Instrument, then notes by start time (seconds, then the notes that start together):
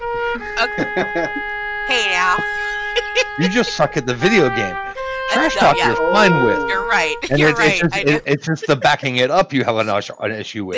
oboe
0.00 A#4
0.39 G#4
4.18 G4
4.95 C5
5.71 A#4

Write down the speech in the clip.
Okay. Hey now, You just suck at the video game. Uh, trash no, talk yeah. you're fine with. Oh. you're right. And you're it- right. it's, just, it- it's just the backing it up you have an, an issue with.